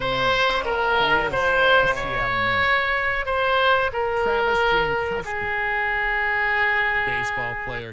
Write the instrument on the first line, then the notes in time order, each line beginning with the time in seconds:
oboe
0.00 C5
0.65 A#4
1.32 C5
1.95 C#5
3.25 C5
3.92 A#4
5.24 G#4